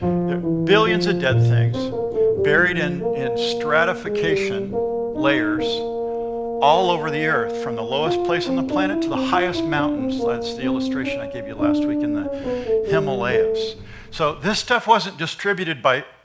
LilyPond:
\new Staff \with { instrumentName = "tuba" } { \time 4/4 \tempo 4 = 140 f4 e4 f4 ais,4 | c'8 ais8 a8 g8 f4 ais4~ | ais4. gis8 g4 ais4 | dis'4 ais2.~ |
ais2~ ais8. f'4 c'16~ | c'16 d'8 e'8 c'8 f'8 e'8 d'8 c'8 ais16~ | ais8. c'4 cis'4~ cis'16 d'4~ | d'8 cis'8 b8 a8 g4 a4 | }